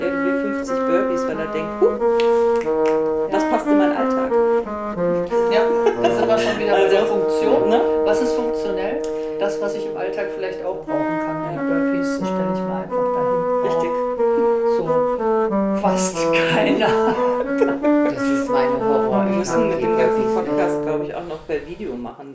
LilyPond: \new Staff \with { instrumentName = "bassoon" } { \time 4/4 \tempo 4 = 91 cis'4 c'4 gis4 ais4 | dis4 dis'8 d'8 c'8 ais8 gis8 f8 | ais4 ais,4 dis2~ | dis1~ |
dis8 dis'4 cis'4 fis4 b8~ | b4. ais4 b8 a8 g8 | fis8 e4 a8 b8 cis'8 d'8 cis'8 | b8 a8 g8 e8 a4 d4 | }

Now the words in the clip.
irgendwie 50 Burpees, weil er denkt, huh, ja. das passt in meinen Alltag. Ja, da sind wir schon wieder also, bei der Funktion. Ne? Was ist funktionell? Das, was ich im Alltag vielleicht auch brauchen kann. Und die Burpees, stelle ich mal einfach dahin. Brauch. Richtig. So fast keiner. Das ist meine Horror. Wir müssen mit dem ganzen Podcast, glaube ich, auch noch per Video machen,